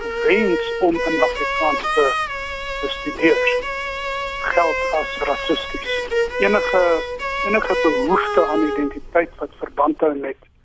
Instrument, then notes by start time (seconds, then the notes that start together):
viola
0.00 A#4
0.94 B4
1.35 C#5
1.83 D#5
2.27 C#5
3.17 B4
3.62 C#5
4.51 C5
4.94 C#5
5.84 B4
6.10 A#4
6.29 B4
7.19 C#5
7.63 B4
8.08 G#4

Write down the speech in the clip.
wens om in Afrikaans te te studeer geld as rassisties. Enige enige behoefte aan identiteit wat verband hou met